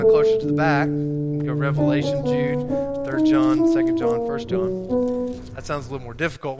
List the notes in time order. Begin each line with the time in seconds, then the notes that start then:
0.00 A3
0.41 D3
1.77 D4
2.02 C#4
2.23 B3
2.69 C#4
3.12 D#4
3.57 E4
4.01 A#3
4.50 F#3
4.89 B3